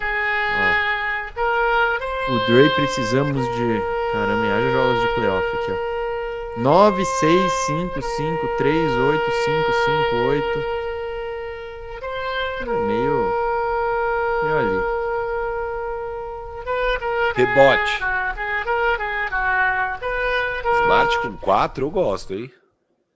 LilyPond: \new Staff \with { instrumentName = "oboe" } { \time 4/4 \tempo 4 = 90 gis'2 ais'4 c''4~ | c''4 ais'2.~ | ais'2 c''2 | ais'1~ |
ais'2 c''4 ais'4~ | ais'1~ | ais'4 b'8 ais'8 gis'4 fis'8 gis'8 | ais'8 gis'8 fis'4 b'4 ais'4 | }